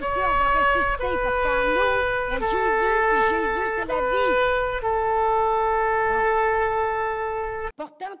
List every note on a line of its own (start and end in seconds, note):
0.00 0.97 C#5
0.99 2.40 B4
2.40 3.85 A4
3.88 4.82 B4
4.82 7.71 A4